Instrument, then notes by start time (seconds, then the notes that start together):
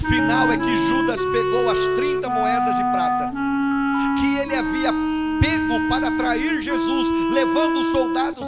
clarinet
0.02 D#4
0.58 E4
1.14 F#4
2.23 B3
3.32 C#4
4.45 D#4
6.66 E4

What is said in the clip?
final é que Judas pegou as 30 moedas de prata que ele havia pego para atrair Jesus, levando os soldados